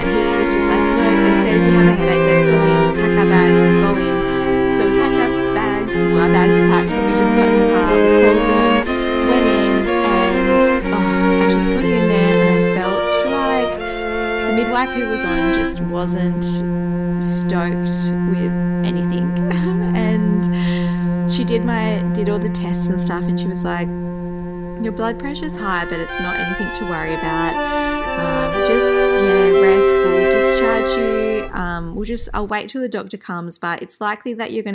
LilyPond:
<<
  \new Staff \with { instrumentName = "violin" } { \time 4/4 \tempo 4 = 61 ais'2 c''8 ais'8 gis'4 | g'2 gis'4 ais'4 | c''8 cis''8 dis''4 cis''8 c''8 ais'4 | c''4 d''8 dis''8 f''4 g''4 |
a''1~ | a''1~ | a''2~ a''8 g''8 a''4~ | a''4 g''4 e''2 | }
  \new Staff \with { instrumentName = "violin" } { \time 4/4 f'4 e'8 f'8 g'4 f'4 | e'2 f'4 dis'4~ | dis'4 f'2 ais'4 | a'4 ais'4 c''2~ |
c''1~ | c''1~ | c''1 | d''2 c''2 | }
  \new Staff \with { instrumentName = "viola" } { \time 4/4 cis'2 c'2~ | c'2. ais4 | gis8 ais8 c'4 ais8 c'8 cis'4 | f'2.~ f'8 e'8 |
f'1~ | f'1~ | f'1~ | f'4 g'2. | }
  \new Staff \with { instrumentName = "cello" } { \time 4/4 ais8 gis8 g8 f8 e4 f4 | c2 f4 g4 | gis4 a4 ais4 fis4 | f4 ais4 a4 c'4 |
f1~ | f1~ | f2 f'4. e'8 | d'8 c'8 b4 c'2 | }
>>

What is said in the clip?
And he was just like, no, they said if you have a headache, let's go in, we'll pack our bags, we'll go in. So we packed our bags. Well, our bags were packed, but we just got in the car, we called them, went in, and oh, I just got in there and I felt like the midwife who was on just wasn't stoked with anything. and she did my did all the tests and stuff and she was like your blood pressure's high, but it's not anything to worry about. Um, just yeah, rest. We'll discharge you. Um, we'll just I'll wait till the doctor comes, but it's likely that you're going